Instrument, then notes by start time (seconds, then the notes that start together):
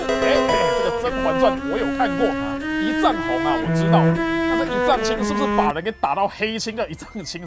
cello
0.00 C4
0.54 A#3
1.09 C4
1.57 C#4
2.61 D#4
3.12 E4
3.65 E3
4.15 E4
4.67 B3
4.95 A3
5.18 G#3